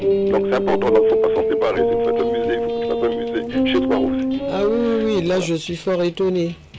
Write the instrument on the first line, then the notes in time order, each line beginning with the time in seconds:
tuba
0.00 G3
0.86 A3
1.75 A#3
3.53 C4
4.37 C#4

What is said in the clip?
Donc c'est important, donc il ne faut pas s'en séparer. Si vous faites un musée, il faut que tu fasses un musée chez toi aussi. Ah oui, oui, oui, là je suis fort étonné.